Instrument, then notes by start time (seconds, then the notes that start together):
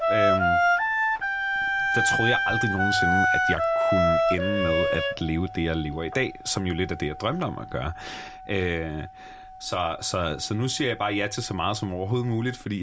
clarinet
0.00 E5
0.39 F5
0.78 A5
1.20 G5
2.77 F#5
3.56 E5
4.37 C#5
5.14 F#5